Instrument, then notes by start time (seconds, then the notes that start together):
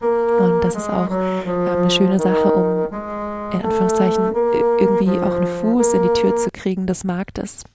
bassoon
0.01 A#3
0.73 G#3
1.08 F#3
1.45 F3
2.17 D#3
2.90 G#3
3.61 A3
4.33 A#3
5.04 F3
5.77 A#3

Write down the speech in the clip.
Und das ist auch ähm, eine schöne Sache, um in Anführungszeichen irgendwie auch einen Fuß in die Tür zu kriegen des Marktes.